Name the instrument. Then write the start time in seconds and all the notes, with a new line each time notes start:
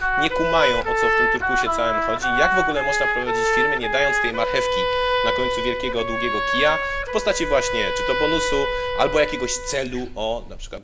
oboe
0.00 F#4
0.30 B4
0.85 A4
1.40 F#4
1.65 E4
2.21 F#4
2.74 G#4
3.26 A4
3.82 G#4
4.33 B4
5.97 C#5
7.07 B4